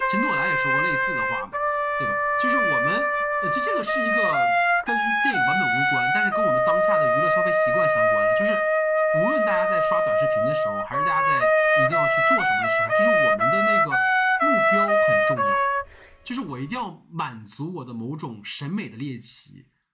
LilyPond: \new Staff \with { instrumentName = "trumpet" } { \time 4/4 \tempo 4 = 121 c''2. d''4~ | d''2.~ d''8. dis''16~ | dis''8. f''4 gis''4 fis''4~ fis''16~ | fis''8. dis''2.~ dis''16~ |
dis''1~ | dis''2 cis''4 dis''4 | e''4 fis''8 e''8 dis''4 e''4 | fis''4 e''4 dis''4 cis''4 | }